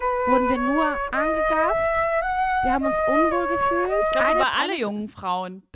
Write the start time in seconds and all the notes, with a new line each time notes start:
0.00 B4
0.55 C#5
1.13 D#5
1.67 E5
2.21 F#5
2.81 D#5
3.31 C#5
3.87 D#5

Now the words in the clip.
wurden wir nur angegafft. Wir haben uns unwohl gefühlt. Ich glaube, über alle jungen Frauen.